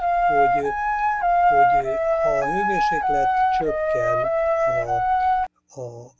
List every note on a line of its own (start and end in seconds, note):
0.00 0.61 F5
0.63 1.21 G#5
1.21 1.82 F5
1.83 2.41 E5
2.41 3.01 G#5
3.01 3.62 F#5
3.64 4.23 D#5
4.23 4.84 E5
4.85 5.46 F#5